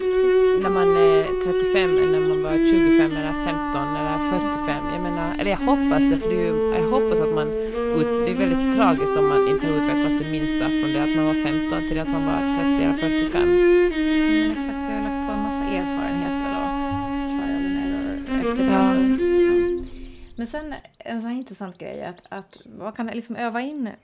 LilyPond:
\new Staff \with { instrumentName = "viola" } { \time 4/4 \tempo 4 = 97 fis'4 g'4 fis'2 | e'4 d'2.~ | d'4 cis'4 a2~ | a8 ais4 c'4 g'4 d'8~ |
d'8 dis'2. cis'8~ | cis'4 dis'8 f'4 dis'4 cis'8~ | cis'1~ | cis'4. c'16 ais16 c'4 f'4 | }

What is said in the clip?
Precis. när man är 35 än när man var 25 eller 15 eller 45. Jag menar, eller jag hoppas det, för det är ju, jag hoppas att man... Ut, det är väldigt tragiskt om man inte har utvecklats det minsta från det att man var 15 till det att man var 30 eller 45. Men exakt, vi har ju lagt på en massa erfarenheter och trial and error efter det. Ja. Så, ja. Men sen en sån här intressant grej är att, att man kan liksom öva in,